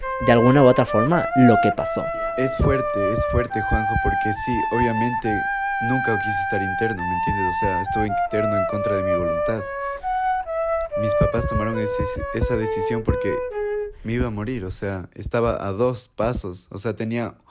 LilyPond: \new Staff \with { instrumentName = "flute" } { \time 4/4 \tempo 4 = 138 c''2 d''8 e''8 f''4 | e''2 d''2 | g''2 a''2 | g''1 |
a''2 g''8 f''8 e''4 | d''2 cis''4 fis''4 | e''4 d''4 cis''4 b'4 | cis''8 b'8 a'4 b'4 gis'4 | }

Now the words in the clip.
de alguna u otra forma lo que pasó? Es fuerte, es fuerte, Juanjo, porque sí, obviamente nunca quise estar interno, ¿me entiendes? O sea, estuve interno en contra de mi voluntad. Mis papás tomaron esa decisión porque me iba a morir, o sea, estaba a dos pasos, o sea, tenía